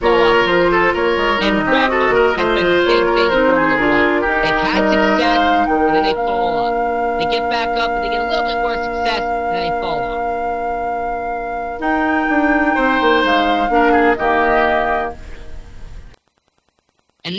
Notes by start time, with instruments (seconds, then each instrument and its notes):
0.01 bassoon A#3, clarinet F4, oboe A#4, flute C#5
0.45 bassoon F3, flute C5
0.71 oboe A4
0.93 bassoon A#3, oboe A#4, flute C#5
1.16 bassoon G#3
1.37 bassoon G3, clarinet D#4, flute D#5
1.65 bassoon C4, oboe G4
1.87 clarinet F#4, oboe A4
2.09 bassoon A#3, oboe A#4
2.35 bassoon A3, clarinet F4, oboe C5
2.59 bassoon F3
2.83 bassoon A#3, flute C#5
3.06 oboe A#4
3.29 bassoon C4, clarinet D#4, flute C5
3.55 oboe G#4
3.76 bassoon D4, clarinet F4, flute A#4
4.21 bassoon D#4, oboe G4
4.27 clarinet D#4
4.72 bassoon G3, oboe A#4, flute D#5
5.19 bassoon G#3, oboe C5, flute F5
5.65 bassoon D#3, oboe A#4, flute G5
6.11 bassoon A#3, clarinet D4, flute F5
11.78 clarinet D#4, bassoon D#4, flute G5
12.29 bassoon D4
12.74 bassoon C4, oboe C5
13.01 bassoon A#3
13.24 bassoon G#3, flute F5
13.69 bassoon A#3, clarinet D4, oboe A#4
13.92 oboe G#4
14.15 bassoon D#3, clarinet A#3, oboe G4, flute D#5